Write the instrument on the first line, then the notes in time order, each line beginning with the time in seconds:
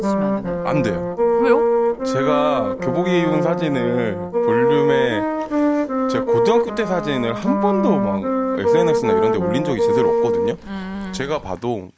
bassoon
0.00 G3
0.43 F3
1.15 A#3
1.98 C4
2.78 F3
4.31 A#3
5.09 D#4
5.49 D4
5.87 C4
6.25 A#3
6.67 G#3
7.43 G3
8.20 C4
8.62 A#3
9.00 A3
9.37 F3
9.76 A#3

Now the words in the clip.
주시면 안 되나요? 안 돼요. 왜요? 제가 교복 입은 사진을 볼륨에 제가 고등학교 때 사진을 한 번도 막 SNS나 이런 데 올린 적이 제대로 없거든요. 음. 제가 봐도